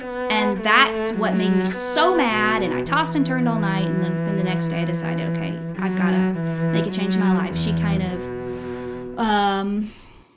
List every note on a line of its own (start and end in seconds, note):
0.00 0.57 B3
0.57 1.14 A3
1.14 1.72 F#3
1.73 2.28 B3
2.28 2.85 B2
2.85 5.74 E3
5.77 6.34 F#3
6.34 6.88 E3
6.88 7.45 F#3
7.51 8.07 E2
8.07 9.22 B2